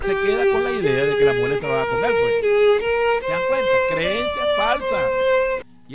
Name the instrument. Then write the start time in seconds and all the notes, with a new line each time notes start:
violin
0.02 G4
0.80 G#4
1.62 A#4
2.42 G#4
2.80 A#4
3.21 C5
4.02 D5
4.80 C5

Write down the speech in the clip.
se queda con la idea de que la mujer trabaja con él, pues. ¿Se dan cuenta? Creencia falsa. Y